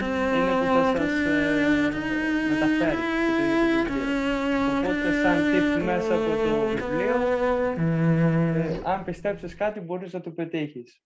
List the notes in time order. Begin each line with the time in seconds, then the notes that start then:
0.00 C4
0.97 D4
1.92 D#4
2.90 E4
3.88 C#4
4.86 D4
5.80 A3
6.80 B3
7.76 E3